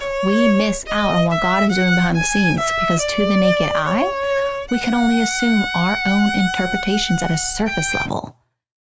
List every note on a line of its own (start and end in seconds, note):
0.00 0.82 C#5
0.86 1.28 D#5
1.31 1.69 E5
1.69 2.11 F#5
2.15 2.57 G#5
2.57 2.99 E5
2.99 3.84 D5
3.85 4.68 C#5
4.68 7.65 F#5
7.65 8.08 G5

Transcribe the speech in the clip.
We miss out on what God is doing behind the scenes because to the naked eye, we can only assume our own interpretations at a surface level.